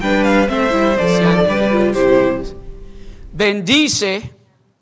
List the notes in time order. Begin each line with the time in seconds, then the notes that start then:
0.00 G3 D4 B4 G5
0.23 F5
0.47 A3 C4 C5 E5
0.70 G3 E4
0.97 F3 A4 D5
1.24 B4
1.32 A4
1.46 G3 G4 B4
1.71 F4
1.93 C3 E4 G4 C5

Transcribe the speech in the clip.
yo a ustedes, iniciando en el verso 1. Bendice,